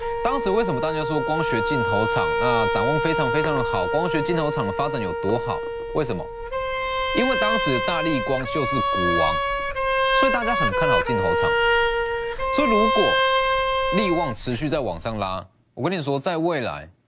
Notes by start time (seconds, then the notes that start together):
0.00 A#4
6.51 C5
8.43 C#5
9.74 C5
10.41 C#5
10.71 B4
11.05 A#4
12.38 C5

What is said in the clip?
当时为什么大家说光学镜头厂那展望非常非常的好？光学镜头厂的发展有多好？为什么？因为当时大力光就是股王，所以大家很看好镜头厂。所以，如果利旺持续在往上拉，我跟你说，在未来